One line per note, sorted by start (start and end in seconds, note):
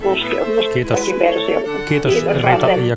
0.00 0.40 A2
0.00 0.20 C4
0.00 0.20 A4
0.00 0.84 E5
0.20 0.41 B3
0.20 0.39 B4
0.39 0.82 A3
0.39 0.81 A3
0.39 0.81 C5
0.81 1.23 G#3
0.81 1.64 E4
0.81 1.24 B4
0.81 1.25 B4
1.24 1.66 A3
1.24 2.07 A4
1.24 1.64 C#5
1.64 2.07 D3
1.64 1.85 D4
1.64 2.06 F#5
1.86 2.05 C#4
2.05 2.49 E3
2.05 2.46 B3
2.05 2.47 G#4
2.05 2.27 E5
2.27 2.89 D5
2.47 2.90 F#3
2.47 2.89 F#4
2.47 2.88 A4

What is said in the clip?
ruskea, Kiitos. versio. Kiitos, vaan Rita teille. ja